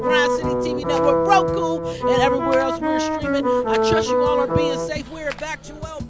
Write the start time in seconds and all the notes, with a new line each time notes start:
0.00 B3
0.39 B2
0.81 E3
2.00 B3
2.37 E4
2.80 D#4
3.22 C#4
3.42 B3
3.63 A3
4.04 B3
4.47 E3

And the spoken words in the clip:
Grind City TV Network, Roku, and everywhere else we're streaming. I trust you all are being safe. We're back. Joelle